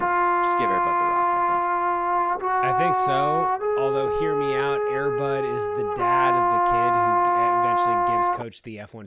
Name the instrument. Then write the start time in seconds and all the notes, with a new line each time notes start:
trombone
0.00 F4
2.39 F#4
3.59 G#4
5.98 F4